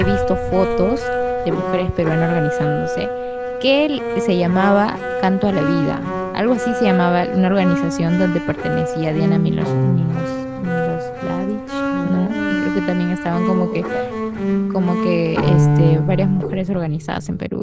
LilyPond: \new Staff \with { instrumentName = "double bass" } { \time 4/4 \tempo 4 = 117 b4 ais4 b4 fis4 | b2.~ b8. ais16~ | ais8. fis4 b4 cis'4 fis16~ | fis8. b2 cis'4 d'16~ |
d'8. b4 g4 c4 c'16~ | c'8. b4 c'4 cis'4~ cis'16 | d'2 a4 b8 a8 | g4 a4 d2 | }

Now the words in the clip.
he visto fotos de mujeres peruanas organizándose, que se llamaba Canto a la Vida. Algo así se llamaba una organización donde pertenecía Diana Milos, Milos, Miloslavich, ¿no? Y creo que mm, también estaban como que, como que este, varias mujeres organizadas en Perú.